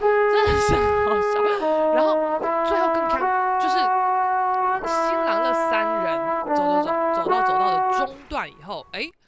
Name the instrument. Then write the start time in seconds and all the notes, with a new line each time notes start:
trombone
0.00 G#4
1.60 D#4
2.42 E4
3.20 F#4
4.83 E4
6.46 D4
6.85 E4
7.28 F#4